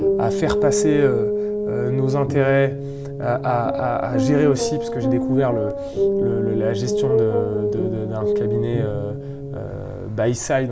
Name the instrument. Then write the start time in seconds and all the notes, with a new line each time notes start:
tuba
0.00 G3
0.43 G#3
2.27 C#3
3.64 C#4
4.11 C4
4.58 A#3
5.01 C4
5.47 C#4
5.95 G3
6.85 G#3
7.07 A3
7.29 A#3
7.52 G#3
7.77 F#3
8.19 G#3
8.73 C#3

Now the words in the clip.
à faire passer nos intérêts, à, à- à gérer aussi, parce que j'ai découvert le, le- le- la gestion de- de- de- d'un cabinet euh, euh, buy-side,